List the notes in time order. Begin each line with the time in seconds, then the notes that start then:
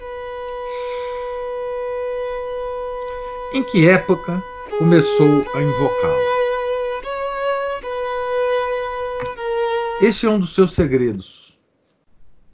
0.00 B4
4.70 G#4
5.46 B4
7.03 C#5
7.82 B4
9.35 A#4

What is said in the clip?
Em que época começou a invocá-la? Esse é um dos seus segredos.